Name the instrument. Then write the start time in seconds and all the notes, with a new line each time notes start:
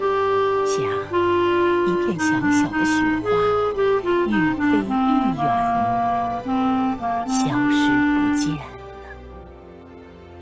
clarinet
0.00 G4
1.10 F4
2.16 D#4
2.40 D4
2.69 D#4
3.22 G#4
3.74 G4
4.03 F4
4.29 D#4
4.56 D4
4.87 C4
5.35 A#3
6.44 C4
6.98 A#3
7.25 C4
7.50 D4